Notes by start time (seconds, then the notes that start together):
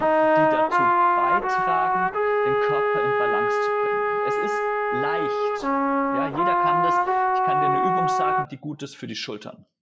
0.00 D#4
0.71 F4
1.41 F#4
2.14 G#4
5.61 C#4
6.37 F4
7.06 F#4